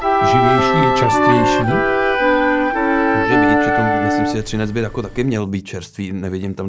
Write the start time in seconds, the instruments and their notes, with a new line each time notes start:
0.00 bassoon E4, clarinet G4, oboe E5, flute G5
0.54 bassoon C4, flute A5
1.07 bassoon D4, clarinet F#4, oboe D5
1.36 oboe C5
1.62 bassoon E4, clarinet G4, oboe B4, flute G5
2.17 bassoon B3, clarinet D4
2.71 bassoon C#4, clarinet E4, oboe A4
3.27 clarinet D4, bassoon D4, flute F#5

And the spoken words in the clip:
živější, je čerstvější? Může být, přitom myslím si, že Třinec by jako taky měl být čerstvý, nevidím tam